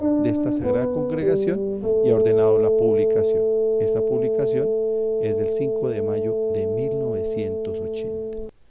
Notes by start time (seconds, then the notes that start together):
0.00 D4
0.63 B3
1.21 G3
1.82 A3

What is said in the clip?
de esta sagrada congregación y ha ordenado la publicación. Esta publicación es del 5 de mayo de 1980.